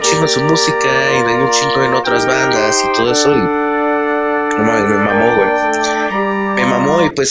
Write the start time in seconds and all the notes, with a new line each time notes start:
0.00 A#3 G4 D5 A#5
1.05 F4
2.04 D#4 G4 A#4 G5
2.55 C5
3.05 D4 A4 D5 F#5
5.08 A#3 D4 G5
5.61 A3
6.09 G3 G4 A#5
6.58 F4